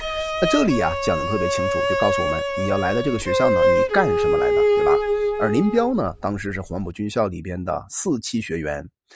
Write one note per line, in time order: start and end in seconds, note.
0.00 0.67 D#5
0.69 3.21 C#5
3.25 3.88 C5
3.88 5.91 G#4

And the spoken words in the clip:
那这里啊讲的特别清楚，就告诉我们你要来的这个学校呢，你干什么来的，对吧？而林彪呢，当时是黄埔军校里边的四期学员，